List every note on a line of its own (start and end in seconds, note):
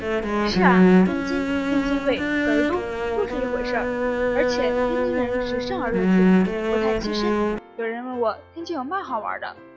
0.00 0.23 A3
0.23 0.51 G#3
0.55 1.06 F#3
1.06 2.17 C#4
2.17 2.72 D4
2.73 3.29 A#3
3.29 5.92 B3
5.92 6.45 F#3
6.45 7.01 A3
7.02 7.58 G#3